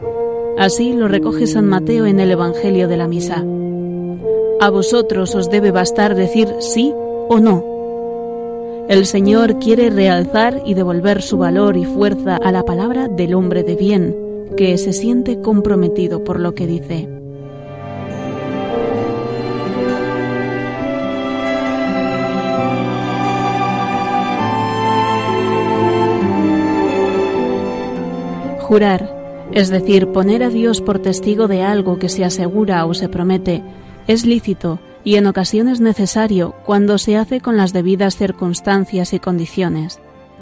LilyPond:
\new Staff \with { instrumentName = "tuba" } { \time 4/4 \tempo 4 = 57 ais4 dis4 ais4 f4 | a4 ais2.~ | ais8. c'4 cis'4 c'4 ais16~ | ais8. gis4 g4 gis4 cis16~ |
cis4.~ cis16 ais4 b4 cis'16~ | cis'8. fis2.~ fis16 | fis'8 f'8 dis'8 cis'8 b4 cis'4 | fis1 | }